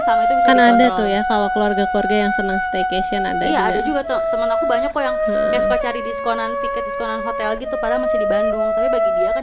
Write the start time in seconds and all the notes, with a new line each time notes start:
0.00 F5
0.88 F#5
4.03 E5
4.95 D#5
5.80 C#5
7.62 D#5
8.51 E5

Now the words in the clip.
selama itu bisa Kan ada dikontrol. tuh ya kalau keluarga-keluarga yang senang staycation ada iya juga. ada juga te- teman aku banyak kok yang kayak suka cari diskonan tiket diskonan hotel gitu padahal masih di Bandung tapi bagi dia kan